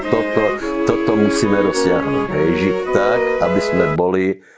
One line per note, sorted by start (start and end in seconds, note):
0.00 0.59 G#3
0.00 0.30 D#4
0.00 0.57 C5
0.00 0.60 D#5
0.32 0.45 E4
0.45 0.59 F#4
0.59 1.13 C#3
0.59 1.44 E4
0.59 1.71 G#4
0.59 2.85 C#5
1.13 1.41 C#4
1.43 1.71 B3
1.43 1.73 D#4
1.71 2.00 A#3
1.71 2.28 C#4
1.71 1.99 F#4
2.00 2.27 G#3
2.00 2.29 G#4
2.27 2.84 F#3
2.27 3.41 F#4
2.27 2.85 A#4
2.84 3.12 B3
2.84 3.96 B4
2.84 3.42 D#5
3.12 3.38 A#3
3.38 3.95 G#3
3.38 3.96 G#4
3.38 3.96 E5